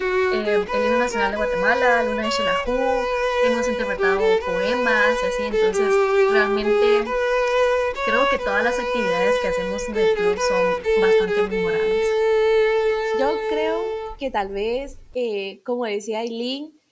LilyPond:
\new Staff \with { instrumentName = "violin" } { \time 4/4 \tempo 4 = 136 fis'4 gis'8 b'4 ais'8 b'4~ | b'4 cis''4 b'2~ | b'4 g'8 a'8 b'2~ | b'8 a'8 g'2 gis'4 |
b'2 cis''4 b'4~ | b'2~ b'8 a'8 gis'8 b'8~ | b'8 a'4 gis'8 a'2~ | a'1 | }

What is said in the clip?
em, el himno nacional de Guatemala, Luna de Xelajú, hemos interpretado poemas y así, entonces realmente creo que todas las actividades que hacemos en el club son bastante memorables. Yo creo que tal vez, eh, como decía Aileen,